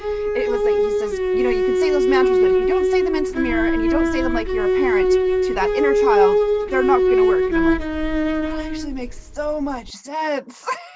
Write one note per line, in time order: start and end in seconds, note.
0.00 1.11 G#4
1.11 3.33 F#4
3.34 4.45 E4
4.45 5.57 F#4
5.57 6.68 G#4
6.69 7.51 F#4
7.51 7.79 E4
7.79 8.90 D#4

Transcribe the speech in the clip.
It was like he says you know you can say those mantras but if you don't say them into the mirror and you don't say them like you're a parent to that inner child they're not going to work. And i'm like that actually makes so much sense.